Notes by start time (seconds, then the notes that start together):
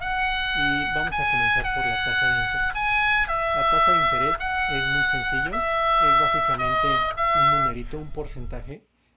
0.00 F#5
1.11 G#5
1.63 F#5
2.74 G#5
3.28 E5
4.39 F#5
5.51 E5
6.58 D#5
7.16 E5